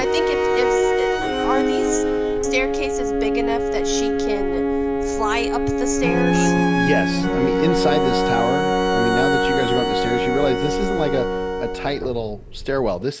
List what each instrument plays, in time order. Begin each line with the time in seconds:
0.00 double bass D#4, viola F#4, horn A#4, violin F#5
1.19 double bass C4, viola D#4, horn G#4
2.42 viola C#4, double bass C#4, violin F5
6.02 double bass F3, violin G#5
7.21 double bass F#3, horn A#4, violin F#5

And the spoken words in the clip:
I think if if are these staircases big enough that she can fly up the stairs? Uh, yes, I mean inside this tower. I mean now that you guys are going up the stairs, you realize this isn't like a, a tight little stairwell. This